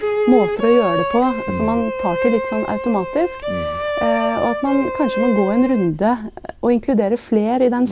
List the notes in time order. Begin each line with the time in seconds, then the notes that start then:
0.00 G#4
0.59 C#5
1.23 C5
3.41 D5
4.65 C5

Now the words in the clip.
måter å gjøre det på mm. som man tar til litt sånn automatisk. Mm. Eh, og at man kanskje må gå en runde og inkludere flere i den mm.